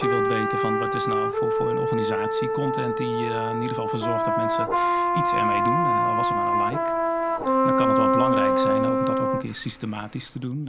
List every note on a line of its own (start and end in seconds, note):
0.00 1.32 G4
1.32 4.01 A4
4.01 4.68 E4
4.71 6.72 F4
6.72 7.40 E4
7.43 9.45 C4